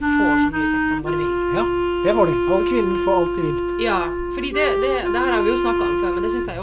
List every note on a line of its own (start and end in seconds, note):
0.00 0.50 D4
0.50 1.00 D#4
1.02 4.51 F4
4.51 5.01 G4
5.01 6.49 F4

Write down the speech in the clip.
får så mye sex de bare vil. ja, det får de. Alle kvinner får alt de vil. Ja, fordi det, det, det her har vi jo snakka om før, men det syns jeg